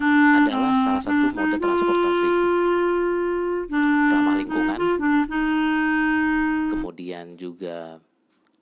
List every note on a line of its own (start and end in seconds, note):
0.00 0.50 D4
0.50 1.02 C4
1.05 1.32 D4
1.33 1.59 D#4
1.59 3.69 F4
3.69 4.46 D4
4.46 4.73 D#4
4.76 4.99 F4
4.99 5.25 D4
5.28 6.86 D#4